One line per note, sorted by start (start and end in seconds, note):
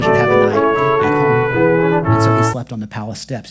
0.00 0.28 F#3
0.00 0.26 A3
0.00 0.52 F#4
0.00 0.51 D5
0.26 0.51 G#3
0.26 0.51 B3
0.51 0.77 A3
0.51 0.74 C#4
0.51 0.76 E4
0.51 1.02 C#5
0.74 1.01 C#3
0.74 0.99 E4
0.74 1.53 A4
0.99 1.26 D3
0.99 1.50 F#4
0.99 2.03 B4
1.26 1.52 B2
1.52 2.04 E3
1.52 1.77 B3
1.52 2.02 G#4
1.82 1.90 C#4
1.90 2.03 D4
2.02 2.53 A2
2.02 2.53 C#4
2.02 2.53 E4
2.02 2.53 A4